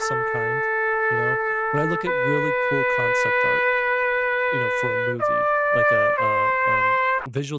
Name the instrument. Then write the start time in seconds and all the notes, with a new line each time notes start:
trumpet
0.00 A4
2.05 B4
5.20 D5
6.17 C5